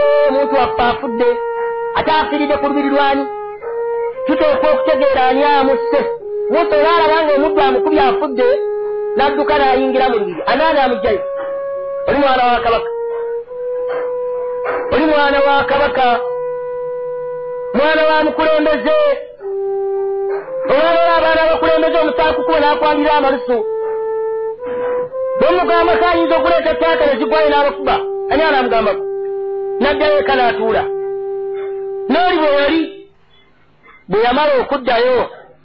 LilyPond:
\new Staff \with { instrumentName = "horn" } { \time 4/4 \tempo 4 = 58 a'4 ais'4 gis'4. ais'8 | c''4 ais'4 gis'4 g'4 | gis'2 cis''2 | ais'4 b'2.~ |
b'2~ b'8. g'4 c''16~ | c''8. b'2 a'4 b'16~ | b'16 c''8 a'8 c''8 b'8 a'8 g'4~ g'16~ | g'1 | }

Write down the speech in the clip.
omuntu waffe afudde ate afiiridde ku lubiri lwani tuteekwa okutegeera ani amusse? Musa olaalaba nga omuddu amukubye afudde n'adduka n'ayingira mu lubiri. Anaani amugjayo oli mwana wa kabaka. Oli mwana wa kabaka. Mwana wa mukulembeze. Olwalola abaana abakulembeze omusaakukuba n'akwalira amalusu. Bwemugamba ko ayinza okuleeta taaka nezigwayo n'abakuba ani anaamugambako n'addayo eka n'atuula. N'oli bwe wali bwe yamala okuddayo